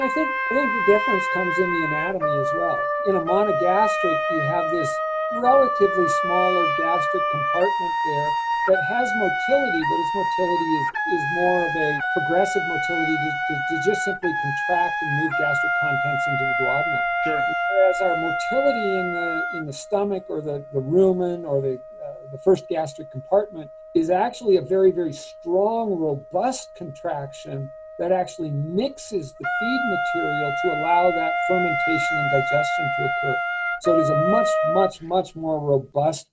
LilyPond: \new Staff \with { instrumentName = "trumpet" } { \time 4/4 \tempo 4 = 55 c''2 d''4 dis''4~ | dis''4 d''2 ais''4 | fis''4 ais''4 gis''4 fis''4~ | fis''4 gis''4 f''2~ |
f''2 dis''2~ | dis''1~ | dis''2. f''4~ | f''2. dis''4 | }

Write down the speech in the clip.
I think I think the difference comes in the anatomy as well. In a monogastric, you have this relatively smaller gastric compartment there that has motility, but its motility is is more of a progressive motility to, to, to just simply contract and move gastric contents into the duodenum. Sure. Whereas our motility in the in the stomach or the, the rumen or the uh, the first gastric compartment is actually a very very strong, robust contraction that actually mixes the feed material to allow that fermentation and digestion to occur. So it is a much, much, much more robust